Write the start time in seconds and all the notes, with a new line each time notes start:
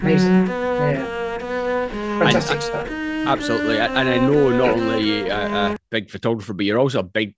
0.01 F#3
0.46 B3
0.96 A#3
1.40 B3
1.92 G#3
2.38 A#3
2.88 D#4
3.38 D4
3.84 C4
4.34 B3
4.78 C4
5.03 A#3
5.33 G#3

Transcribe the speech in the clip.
Amazing. Yeah. Fantastic and, stuff. Absolutely, and I know not only a, a, big photographer, but you're also a big